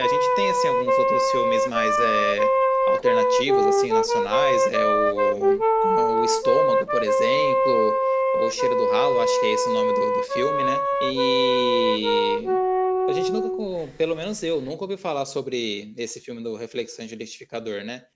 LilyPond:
\new Staff \with { instrumentName = "saxophone" } { \time 4/4 \tempo 4 = 140 b'2 c''2 | d''4. c''4. b'4 | g'4 a'8 ais'8 c''4 d''4 | c''8 g'8 a'2 c''4 |
d''8 c''2.~ c''8 | b'1 | cis''2 b'2 | ais'4 fis'2. | }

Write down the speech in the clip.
A gente tem, assim, alguns outros filmes mais... É alternativos assim nacionais é o como é o estômago por exemplo ou cheiro do ralo acho que é esse o nome do, do filme né e a gente nunca, pelo menos eu, nunca ouvi falar sobre esse filme do Reflexões de Liquidificador, né?